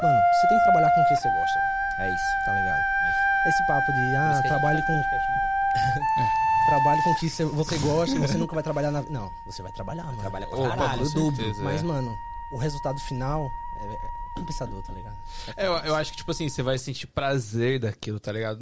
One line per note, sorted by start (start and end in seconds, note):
0.00 1.20 F5
1.21 5.99 G5
5.99 7.18 A5
7.18 16.78 A#5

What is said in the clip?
Mano, você tem que trabalhar com o que você gosta, velho. É isso. Tá ligado? É isso. Esse papo de, ah, trabalhe faz com, podcast, né, velho? trabalhe com o que você, você gosta, você nunca vai trabalhar na. Não, você vai trabalhar, mano. Trabalha pra Opa, caralho, com o dobro. Mas, é. mano, o resultado final é, é compensador, tá ligado? É, eu, eu acho que, tipo assim, você vai sentir prazer daquilo, tá ligado?